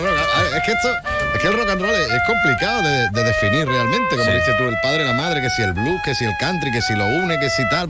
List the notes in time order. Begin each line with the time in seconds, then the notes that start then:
0.03 D5
0.50 F5
1.04 D5
1.80 D#5
2.08 F5
2.58 G5
3.13 D#5
3.66 C5
4.16 D#5
4.69 E5
5.21 F#5
5.75 G#5
6.79 F#5
7.28 E5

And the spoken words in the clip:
roll. Es que esto, es que el rock and roll es, es complicado de, de definir realmente, como Sí. dices tú, el padre, la madre, que si el blues, que si el country, que si lo une, que si tal,